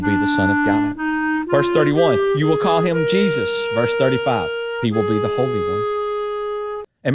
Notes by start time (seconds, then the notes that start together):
0.00 D4
0.95 D#4
1.46 F4
1.93 G4
2.40 G#4
2.90 A#4
4.90 G#4